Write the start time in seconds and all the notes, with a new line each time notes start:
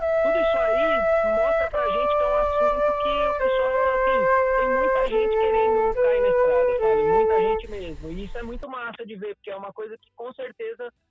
0.00 E5
1.72 D5
3.39 C5
5.10 A4
5.95 B4
6.78 A4